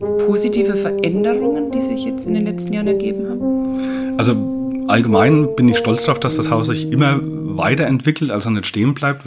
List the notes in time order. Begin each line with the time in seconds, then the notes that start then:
0.01 G#3
0.54 G3
1.14 G#3
1.41 A#3
1.70 C4
2.24 F3
2.84 G3
3.40 C4
5.09 A3
5.69 A#3
6.24 D#3